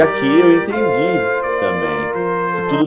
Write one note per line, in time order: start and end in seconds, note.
0.00 0.71 G3
0.00 0.70 G4
0.00 0.72 A#4
0.00 0.70 D5
0.70 1.43 A3
0.70 2.67 F4
0.70 1.79 C5
0.70 1.42 F5
1.42 2.13 A#3
1.42 2.13 D5
1.79 2.50 A#4
2.13 2.82 F3
2.13 2.82 C5
2.50 2.82 A4
2.69 2.82 D#4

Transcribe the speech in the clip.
aqui eu entendi também que tudo